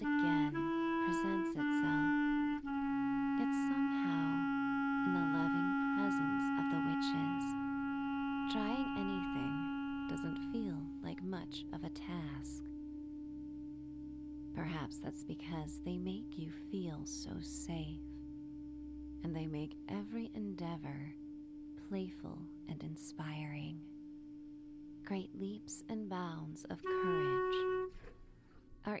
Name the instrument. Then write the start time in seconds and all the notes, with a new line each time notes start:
clarinet
0.00 D4
0.51 E4
1.55 D4
2.62 C#4
11.30 D4
26.83 F#4